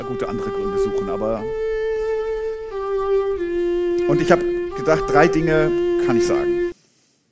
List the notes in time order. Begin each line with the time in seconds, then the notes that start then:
0.00 G4
1.37 A4
2.71 G4
3.37 F4
4.71 G4
5.38 F4